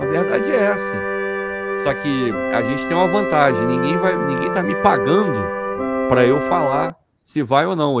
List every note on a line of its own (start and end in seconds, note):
0.00 2.30 G3
0.00 3.43 G4
0.00 2.32 B4
0.00 2.30 D5
2.30 3.46 C4
2.30 4.61 C5
2.30 3.45 E5
3.45 4.60 F3
3.45 4.61 A4
3.45 5.77 D5
4.60 5.76 G3
4.60 6.90 G4
4.60 5.76 B4
5.76 6.90 C4
5.76 6.90 C5
5.76 6.90 E5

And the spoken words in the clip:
A verdade é essa. Só que a gente tem uma vantagem. Ninguém vai, ninguém está me pagando para eu falar se vai ou não.